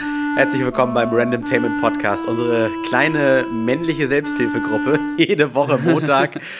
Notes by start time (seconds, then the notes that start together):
0.00 D4
0.70 A3
1.40 D4
2.06 E4
4.21 D4